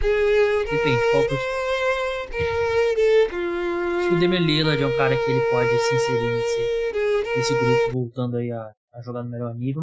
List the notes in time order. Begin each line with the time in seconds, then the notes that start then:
0.01 G#4
0.65 A#4
1.28 C5
2.31 A#4
2.95 A4
3.31 F4
4.62 A#4
6.92 G#4
7.24 A#4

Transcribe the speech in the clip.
Depende, qual Chris Paul. Acho que o Damian Lillard é um cara que ele pode se inserir nesse, nesse grupo, voltando aí a, a jogar no melhor nível.